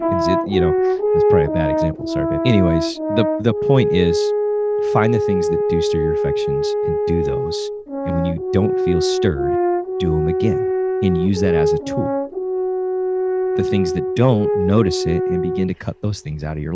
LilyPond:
\new Staff \with { instrumentName = "horn" } { \time 4/4 \tempo 4 = 122 e'4 fis'4 gis'4 dis'4 | e'2 dis'4 gis'4~ | gis'1~ | gis'1 |
cis'4 fis'2 f'4 | fis'2. gis'4 | cis'4 fis'2.~ | fis'4 gis'4 fis'2 | }